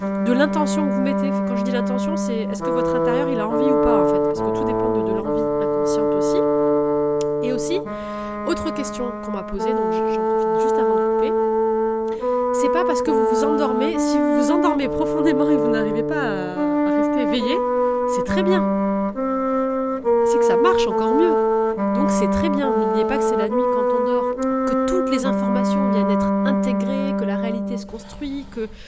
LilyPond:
\new Staff \with { instrumentName = "bassoon" } { \time 4/4 \tempo 4 = 69 g2. e4 | d4 a,4 d2~ | d4 gis2 a4~ | a2 b4 a4 |
d'4 d2 d'4 | b4 g4 c'4 ais4 | a4 g4 a4 b4 | c'4 g2. | }